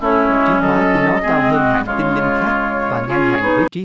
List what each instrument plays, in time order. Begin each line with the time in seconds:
0.00 bassoon A3, clarinet C#4, oboe E4, flute C#5
0.28 bassoon G#3
0.60 bassoon F#3, oboe A4, flute D#5
1.21 bassoon G#3, clarinet C4, oboe G#4
1.53 oboe F#4
1.83 bassoon C#3, clarinet G#3, oboe F4, flute C#5
3.06 bassoon C#4, clarinet F4, oboe G#4
3.41 bassoon B3, clarinet D#4